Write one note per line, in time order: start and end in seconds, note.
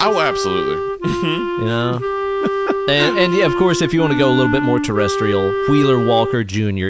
0.00 0.98 G4
0.98 1.97 F4
1.99 2.96 G4
2.96 3.94 F4
3.95 4.91 D4
4.91 6.37 G4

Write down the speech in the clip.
Oh, absolutely. Mm-hmm. you know. and, and yeah, of course, if you want to go a little bit more terrestrial, Wheeler Walker Jr.